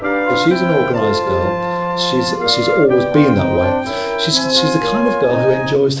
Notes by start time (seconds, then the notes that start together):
0.00 D4 G4 B4 F5
0.25 F4
0.48 C4 E4 C5 G5
0.72 A#3
0.94 A3 F4 A5
1.25 G3
1.42 F3
2.38 A#3 D5 F5
2.88 B3 G4 G5
3.14 F4
3.36 C4 D#4 C5
3.62 D4
3.85 C#4 E4 A#4
4.31 C4 C5 G#5
4.54 F4
4.80 A#3 C#5
5.29 C4 D#4 D#5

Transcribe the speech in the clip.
She's an organised girl. She's she's always been that way. She's she's the kind of girl who enjoys